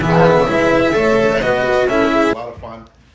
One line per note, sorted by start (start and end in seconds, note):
0.00 0.47 E3
0.00 0.47 B3
0.00 0.47 G#4
0.00 1.41 E5
0.47 0.94 G#3
0.47 0.93 E4
0.47 0.94 B4
0.93 1.41 A3
0.93 1.39 A4
0.93 1.41 C#5
1.41 1.85 B3
1.41 1.89 F#4
1.41 1.87 B4
1.41 1.87 D#5
1.85 2.32 C#4
1.85 2.33 E4
1.85 2.11 A4
1.85 2.33 E5
2.11 2.33 G#4